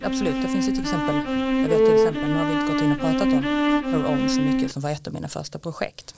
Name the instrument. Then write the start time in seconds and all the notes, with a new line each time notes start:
viola
0.01 C4
0.84 D4
1.25 C4
1.67 A3
2.14 D4
2.98 C4
3.42 D4
3.82 C4